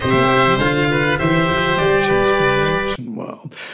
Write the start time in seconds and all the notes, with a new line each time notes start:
0.00 C3 G4 C5 E5
0.58 D3 F4 F5
0.90 B4
1.18 E3 G4 C5 E5
1.49 F3
1.77 G3 D5
2.07 B4